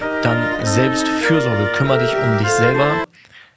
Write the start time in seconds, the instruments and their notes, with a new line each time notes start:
0.00 tuba D#4, cello G4, trumpet A#4, clarinet D#5
0.29 tuba D4, cello F4
0.60 tuba C4, cello D#4, trumpet A4
1.19 tuba A#3, cello F4, trumpet A#4, clarinet D5
1.84 tuba A3, cello G4, clarinet E5
2.12 tuba G3
2.42 tuba A3, cello F4, trumpet C5, clarinet F5
2.73 cello E4, clarinet A5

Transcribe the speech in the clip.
Dann Selbstfürsorge. Kümmere dich um dich selber.